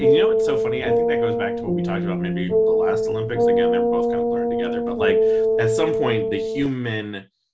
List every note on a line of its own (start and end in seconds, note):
0.00 0.83 A3
0.85 1.66 A#3
1.66 2.49 F3
2.49 3.32 A3
3.34 4.97 A#3
4.97 6.63 A3